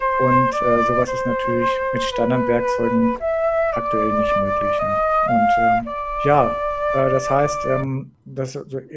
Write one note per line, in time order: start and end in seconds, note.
0.00 0.52 C5
0.52 1.05 D5
1.06 2.11 C5
2.11 3.17 B4
3.20 3.72 E5
3.72 4.78 D5
4.78 5.27 D#5
5.27 5.80 F5
5.85 7.84 D5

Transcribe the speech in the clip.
Und äh, sowas ist natürlich mit Standardwerkzeugen aktuell nicht möglich. Ja. Und ähm, ja, äh, das heißt, ähm, dass, so,